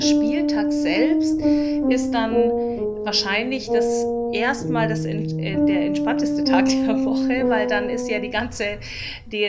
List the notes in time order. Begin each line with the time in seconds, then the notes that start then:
0.00 D4
0.91 D#4
1.41 D4
1.82 C4
2.31 A#3
2.76 G#3
3.67 A#3
4.60 D#3
5.53 D4
6.44 C4
7.39 B3